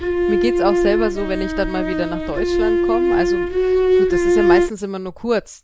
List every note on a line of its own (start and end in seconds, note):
0.00 1.15 F4
1.15 2.33 D#4
2.34 3.51 F4
3.51 4.09 F#4
4.09 4.68 F4